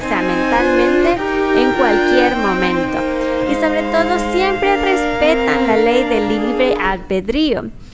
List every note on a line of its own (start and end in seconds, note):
0.00 0.56 C4
0.00 0.58 D#4
0.00 1.16 C5
0.00 1.15 G#5
0.56 1.13 D4
0.56 1.16 F4
1.15 1.72 D#4
1.15 1.73 G4
1.15 2.33 A#4
1.15 3.45 G5
1.73 2.32 D4
1.73 2.31 F4
2.31 2.88 C4
2.31 4.61 D#4
2.31 4.62 C5
2.88 3.46 A#3
3.45 4.60 G#3
3.45 6.91 F5
4.60 6.91 A#3
4.60 5.19 D4
4.60 6.35 A#4
5.20 5.76 C4
5.76 6.92 D4
6.35 6.93 G#4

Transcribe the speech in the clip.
sea mentalmente en cualquier momento. Y sobre todo siempre respetan la ley del libre albedrío